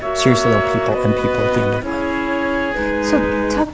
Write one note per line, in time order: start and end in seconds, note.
0.00 0.91 A#3
0.00 1.81 F#4
0.00 0.91 C#5
0.00 0.90 E5
0.90 1.82 B3
0.90 1.84 B4
0.90 1.81 D#5
1.81 2.73 C#4
1.81 2.72 E4
1.81 3.63 G#4
1.81 2.73 C#5
2.73 3.63 G#3
2.73 3.63 D#4
2.73 3.63 B4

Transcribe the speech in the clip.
seriously ill people and people at the end of life. So, talk